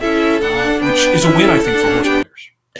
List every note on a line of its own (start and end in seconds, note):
0.00 0.41 C#4
0.00 0.42 E4
0.00 0.82 A4
0.00 0.41 E5
0.41 0.80 D4
0.41 1.24 D4
0.41 0.81 F#5
0.80 1.21 B3
0.80 1.44 B4
0.80 1.21 G5
1.21 1.64 C#4
1.21 1.66 E4
1.21 1.62 E5
1.44 2.03 A4
1.63 1.84 D4
1.63 2.23 D4
1.63 2.04 F#5
1.87 2.06 C#4
2.03 2.23 B3
2.03 2.23 G4
2.03 2.23 G5